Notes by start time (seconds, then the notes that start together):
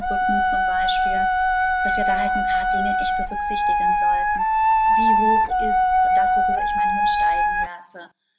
0.00 F#5
3.28 G#5
4.37 A5
5.47 F#5
6.56 G#5